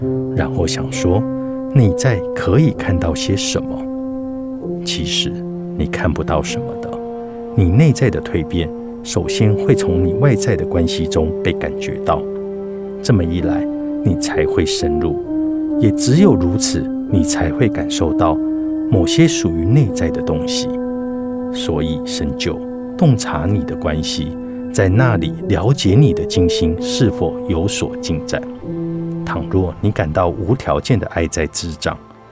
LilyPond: \new Staff \with { instrumentName = "tuba" } { \time 4/4 \tempo 4 = 65 c4 c'4 b4 c'4~ | c'4 f2 ais4~ | ais2 g2~ | g2~ g8 d'4 g'8 |
f'8 dis'8 d'8 c'4 d'4 dis'8~ | dis'8 e'4 b2~ b8~ | b2. e8 fis8 | gis8 a8 b2 e4 | }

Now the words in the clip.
然后想说内在可以看到些什么。其实你看不到什么的。你内在的蜕变，首先会从你外在的关系中被感觉到。这么一来，你才会深入，也只有如此，你才会感受到某些属于内在的东西。所以，深究、洞察你的关系，在那里了解你的静心是否有所进展。倘若你感到无条件的爱在滋长，